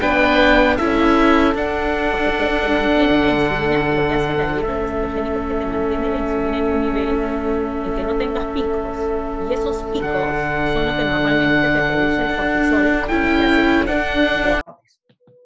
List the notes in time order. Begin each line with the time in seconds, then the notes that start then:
0.00 B3 D4 B4 G5
0.76 C#4 E4 A4 E5
1.54 D4 F#5
3.09 D3
4.61 A3 C#4 E5
10.01 D3 D4 F#5
12.29 D4
13.08 C#4 E4 G5
13.86 D4 F#5